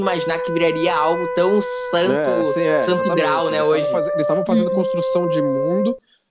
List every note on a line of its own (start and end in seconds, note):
0.01 2.24 B4
2.24 3.74 C5
3.74 4.49 D5
4.50 5.99 C5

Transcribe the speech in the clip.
imaginar que viraria algo tão santo. É, sim, é, santo grau, né, Eles hoje. estavam Eles estavam fazendo Uhum. construção de mundo